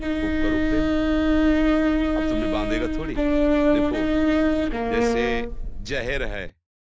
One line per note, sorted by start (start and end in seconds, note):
0.00 3.12 D#4
3.16 3.92 D4
3.92 4.70 D#4
4.72 5.50 A#3